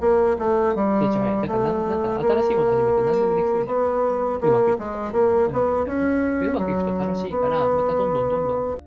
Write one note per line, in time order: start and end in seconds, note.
0.00 0.37 A#3
0.38 0.75 A3
0.75 1.47 G3
1.47 2.20 A3
2.21 3.66 A#3
3.66 4.39 B3
4.40 4.77 A#3
4.78 5.12 G#3
5.12 5.48 A#3
5.52 5.85 B3
5.85 6.57 C#4
6.57 7.29 F#3
7.29 8.76 B3